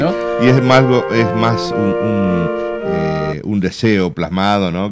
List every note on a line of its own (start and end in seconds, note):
0.00 0.57 A#3
0.00 0.56 F4
0.00 1.12 A#4
0.00 0.57 D5
0.57 1.12 D#3
0.57 1.12 G4
0.57 1.68 C5
1.12 1.70 F3
1.12 2.79 F4
1.12 1.67 A4
1.67 2.24 A#3
1.67 3.33 A#4
1.67 2.79 D5
2.24 2.79 A3
2.79 3.33 G3
2.79 3.33 G4
2.79 3.33 D#5